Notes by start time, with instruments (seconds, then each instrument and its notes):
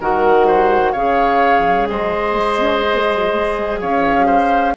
0.00 bassoon D#3, clarinet F#4, oboe A#4, flute F#5
0.46 oboe C5
0.92 bassoon C#3, clarinet G#4, oboe C#5, flute F5
1.88 bassoon G#3, oboe C5, flute D#5
3.80 bassoon C#4, oboe C#5, flute F5
4.26 oboe C5